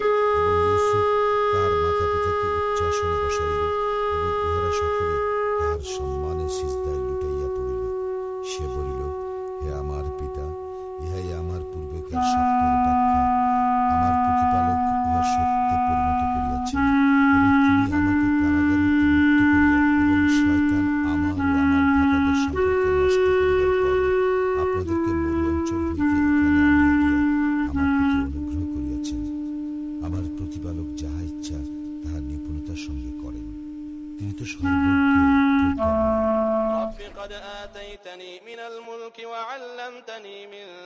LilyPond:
\new Staff \with { instrumentName = "clarinet" } { \time 4/4 \tempo 4 = 52 gis'1~ | gis'4 fis'2.~ | fis'2~ fis'8 b4.~ | b2~ b8 cis'4 d'8~ |
d'2~ d'8 cis'4 fis'8~ | fis'4. e'4 d'4. | cis'8 d'2.~ d'8~ | d'2 cis'4 a4 | }